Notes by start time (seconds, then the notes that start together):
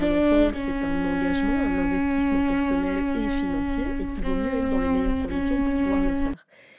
0.00 D4
0.53 C#4
4.22 C4
5.30 C#4